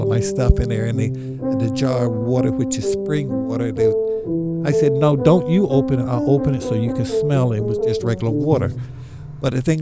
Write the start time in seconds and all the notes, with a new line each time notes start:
0.00 G3
0.92 C3
1.41 C4
1.89 B3
2.34 C4
2.82 G3
3.28 C4
3.76 A3
4.25 E3
4.69 A3
5.18 B3
5.68 C4
6.13 D4
6.38 C4
6.62 B3
6.87 C4
7.09 A3
7.32 F#3
7.58 G#3
7.78 A3
8.00 F#3
8.26 D3
8.50 B2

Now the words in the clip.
of my stuff in there and they the jar of water, which is spring water. They, I said, no, don't you open it. I'll open it so you can smell it. It was just regular water. But the thing